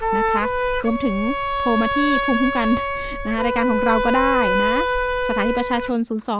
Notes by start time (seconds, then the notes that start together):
0.00 A4
0.41 B4
0.83 C#5
3.37 B4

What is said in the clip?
นะคะรวมถึงโทรมาที่ภูมิคุ้มกันนะคะรายการของเราก็ได้นะสถานีประชาชน